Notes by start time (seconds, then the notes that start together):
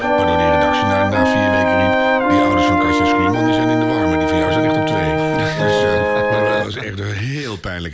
0.00 B3 D4 D5 G5
1.10 C4 D#4 C5 G#5
1.65 G5
2.19 D4 F4 F5
2.78 A#4
3.32 D#4 G5
4.46 D#3
5.55 G#3 C5 G#5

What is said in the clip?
Waardoor die redactie na, na vier weken riep... die ouders van Katja Schuurman die zijn in de war... maar die van jou zijn echt op twee. dus uh, dat was echt heel pijnlijk.